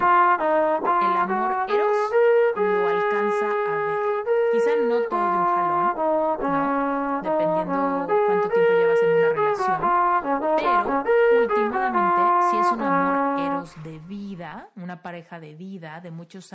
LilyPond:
\new Staff \with { instrumentName = "trombone" } { \time 4/4 \tempo 4 = 141 f'4 dis'4 f'4 fis'4 | gis'4 ais'4 gis'2~ | gis'2 ais'2 | f'2 dis'4 cis'4~ |
cis'4 dis'4 cis'4 gis'4 | ais'2 gis'8 fis'8 f'4 | cis'8 dis'8 f'8 cis'8 ais'4 gis'8 fis'8 | f'2 cis'2 | }